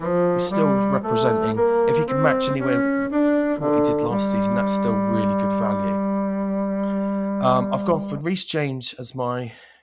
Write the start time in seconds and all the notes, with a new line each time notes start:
0.00 F3
0.50 G3
1.03 A3
1.56 A#3
2.07 C4
2.59 C#4
3.10 D4
3.59 D3
4.09 G3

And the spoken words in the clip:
he's still representing, if he can match anywhere what he did last season, that's still really good value. Um, I've gone for Reece James as my